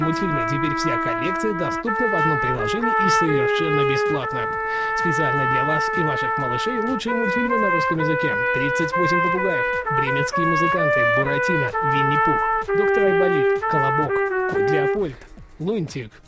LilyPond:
\new Staff \with { instrumentName = "trumpet" } { \time 4/4 \tempo 4 = 128 e'1 | a'4. gis'8 a'4 gis'4~ | gis'4 a'2.~ | a'2. b'4 |
c''4 b'2 c''4 | b'4 a'8 b'8 cis''4 d''4 | b'4 a'2 g'4~ | g'4 a'4 g'8 fis'8 g'4 | }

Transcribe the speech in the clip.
мультфильмы, теперь вся коллекция доступна в одном приложении и совершенно бесплатно. Специально для вас и ваших малышей лучшие мультфильмы на русском языке. 38 попугаев, бременские музыканты, Буратино, Винни-Пух, Доктор Айболит, Колобок, Кот Леопольд, Лунтик,